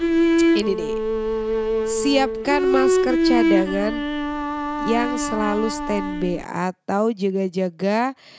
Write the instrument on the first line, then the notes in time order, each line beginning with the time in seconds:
viola
0.00 E4
0.60 A3
2.46 F#4
3.08 E4
3.65 D4